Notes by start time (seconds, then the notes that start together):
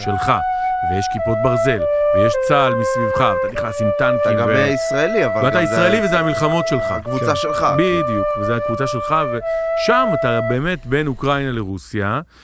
0.00 F#5
1.18 E5
1.77 D5
2.33 C5
3.53 D5
4.66 E5
7.05 D5
9.39 E5